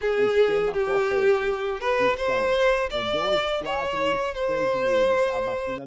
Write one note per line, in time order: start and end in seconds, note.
0.01 0.73 G#4
0.73 1.80 G4
1.80 2.16 B4
2.17 2.89 C5
2.90 3.62 D5
3.65 4.34 C#5
4.34 5.78 C5